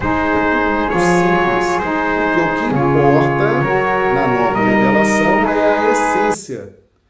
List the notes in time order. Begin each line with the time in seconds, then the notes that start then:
0.00 G#3 D#4 G#4 C5
0.89 F3 F4 C#5
1.35 F#3
1.79 G#3 D#4 C5
2.71 C#3 F4 C#5
3.61 F#3 F#4 A#4
4.52 G3 D#4 D#5
5.44 G#3 G#4 B4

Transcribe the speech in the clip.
É tudo muito simples, porque o que importa na nova revelação é a essência.